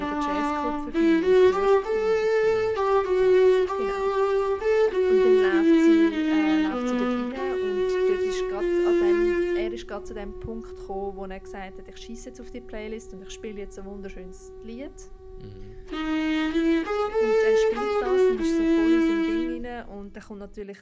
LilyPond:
\new Staff \with { instrumentName = "viola" } { \time 4/4 \tempo 4 = 98 d'4. e'8 fis'8 g'8 a'4~ | a'8 g'8 fis'4 g'4. a'8 | fis'4 e'4 dis'4 b4 | fis'2 f'2 |
fis'1~ | fis'1~ | fis'2 dis'4 e'8 gis'8 | a'4 gis'8 fis'8 e'2 | }